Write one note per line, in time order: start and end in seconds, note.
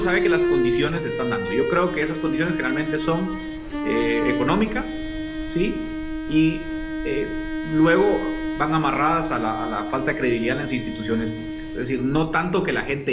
0.00 0.92 F4
0.92 1.84 A#4
1.84 3.68 D#4
3.71 4.64 D4
4.65 12.93 D#4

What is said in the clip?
sabe que las condiciones se están dando. Yo creo que esas condiciones generalmente son eh, económicas, ¿sí? Y eh, luego van amarradas a la, falta de credibilidad en las instituciones públicas. Es decir, no tanto que la gente